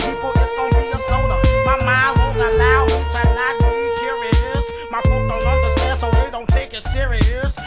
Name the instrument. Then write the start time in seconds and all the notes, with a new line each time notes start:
violin
0.00 A#4
0.97 C5
2.00 A#4
2.33 A4
2.98 A#4
4.97 C5
5.99 A#4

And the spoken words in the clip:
People, it's gonna be a slaughter. My mind won't allow me to not be curious. My folk don't understand, so they don't take it serious.